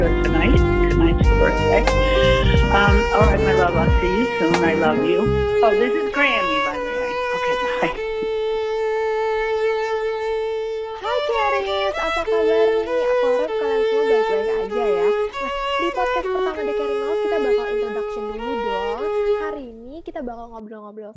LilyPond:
\new Staff \with { instrumentName = "violin" } { \time 4/4 \tempo 4 = 98 f'2 ais'4 c''4 | ais'4. a'8 ais'2 | gis'2 cis''4 b'4~ | b'4 a'2.~ |
a'2 d''8 cis''8 d''8 e''8 | a'4 b'4 a'2 | gis'4 cis''4 b'8 fis'8 gis'4~ | gis'2 ais'4 gis'4 | }